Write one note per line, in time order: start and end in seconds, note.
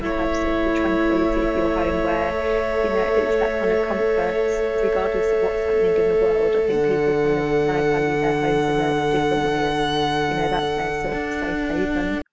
0.00 6.68 A3
0.00 2.23 E4
0.00 6.69 C#5
0.00 6.67 E5
2.25 12.22 A4
6.67 11.12 D3
6.67 12.22 D5
6.67 12.22 F#5
11.12 12.22 D4